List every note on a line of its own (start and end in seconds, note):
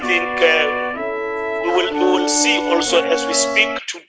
0.00 0.96 B3
0.00 0.93 F#4
0.00 0.95 B4
0.00 0.96 D5
0.93 1.88 C#4
0.93 1.89 E4
0.93 2.38 A4
0.93 1.91 E5
1.88 2.84 D4
1.88 2.86 D4
1.88 3.31 F#5
2.40 2.85 B4
2.85 3.79 A#3
2.85 3.79 C#4
2.85 3.79 C#5
3.31 3.79 E5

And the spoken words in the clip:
think uh, we will we will see also as we speak to